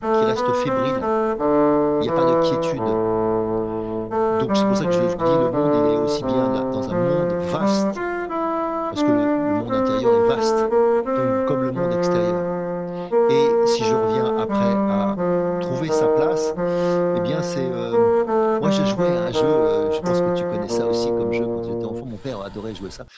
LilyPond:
\new Staff \with { instrumentName = "bassoon" } { \time 4/4 \tempo 4 = 87 a8 b8 c'8 a8 d4 e4 | a,2 a8 g8 f8 e8 | d4 c4 f4 g8 f'8 | e'4 d'4 c'8 ais8 a8 ais8 |
c'4 f2 ais4 | a4 g4 f4 dis4 | f2 ais8 a8 g8 f8 | dis4 f4 ais,2 | }